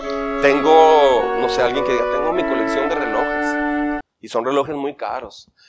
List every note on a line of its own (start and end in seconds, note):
0.00 1.13 C#4
0.00 1.16 G#4
0.00 1.72 C#5
0.00 1.15 E5
1.13 1.71 A#3
1.13 2.31 F#4
1.13 1.74 F#5
1.72 2.32 B3
1.72 2.30 B4
1.72 2.31 D5
2.31 2.91 C#4
2.31 2.89 E4
2.31 4.01 A4
2.31 2.88 E5
2.88 4.01 D4
2.88 4.01 F#5